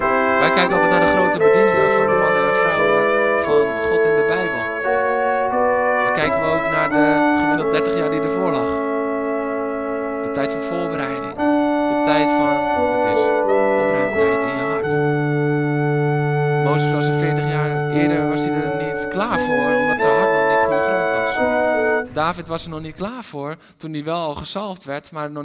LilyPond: <<
  \new Staff \with { instrumentName = "trumpet" } { \time 4/4 \tempo 4 = 87 c''4 d''4 e''4 d''4~ | d''4 cis''2. | d''4 e''4 fis''4 e''4~ | e''1~ |
e''8 fis''2. e''8~ | e''4. fis''2~ fis''8~ | fis''1 | gis''4 a''4 fis''2 | }
  \new Staff \with { instrumentName = "horn" } { \time 4/4 g'2 c''2 | b'4 a'2 cis''4 | b'4 a'2.~ | a'1~ |
a'2~ a'8 b'4.~ | b'8 a'2.~ a'8~ | a'1 | b'4 cis''2 b'8 a'8 | }
  \new Staff \with { instrumentName = "trombone" } { \time 4/4 e'4 d'4 a'2 | e'2. fis'4~ | fis'4 e'4 d'4 cis'4~ | cis'1~ |
cis'8 d'2.~ d'8~ | d'8 cis'4 d'2~ d'8~ | d'1~ | d'4 e'2 dis'4 | }
  \new Staff \with { instrumentName = "tuba" } { \time 4/4 c'4 b4 a8 g8 fis4 | gis4 a2 ais4 | b4 cis'4 d'4 a4~ | a1~ |
a8 d'4. cis'8 b8 a8 g8~ | g8 a4 d2~ d8~ | d2 d'4 cis'4 | b4 a2 b4 | }
>>